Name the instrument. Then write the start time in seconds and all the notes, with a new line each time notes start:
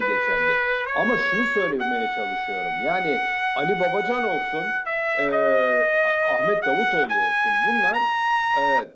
trumpet
0.00 B4
0.86 C#5
1.79 F#5
4.85 E5
5.31 D#5
6.62 F#5
7.08 G#5
7.93 A#5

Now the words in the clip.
geçerli. Ama şunu söylemeye çalışıyorum. Yani Ali Babacan olsun, e, Ahmet Davutoğlu olsun. Bunlar e,